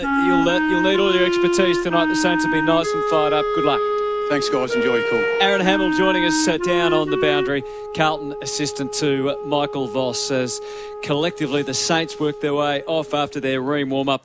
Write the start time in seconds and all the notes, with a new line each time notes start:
0.02 C#4
0.46 D#4
0.92 F4
1.88 D#4
2.80 G#4
4.68 A#4
5.62 D#4
6.57 F4
7.04 F#4
7.49 G#4